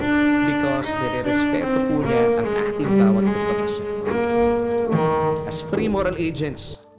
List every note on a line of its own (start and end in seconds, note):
0.00 0.82 D4
0.84 1.24 D#4
1.24 1.61 D4
1.61 2.02 C4
2.05 2.44 A#3
2.44 2.85 G#3
2.86 3.26 G3
3.26 4.08 G#3
4.10 4.92 A#3
4.92 5.75 D#3